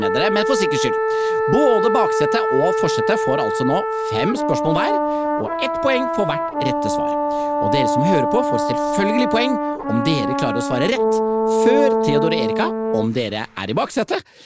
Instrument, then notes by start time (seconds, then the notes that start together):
trombone
0.00 A4
4.35 D4
5.47 E4
6.52 D4
9.82 C#4
10.91 A3